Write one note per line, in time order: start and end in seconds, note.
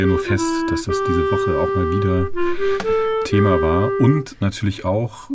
0.00 0.24 G4
0.25 0.35 F4
0.35 0.83 E4
0.86 2.31 G4
2.32 2.56 F4
2.57 2.80 G4
2.80 3.29 A4
3.29 4.26 G4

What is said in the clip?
ja nur fest, dass das diese Woche auch mal wieder Thema war. Und natürlich auch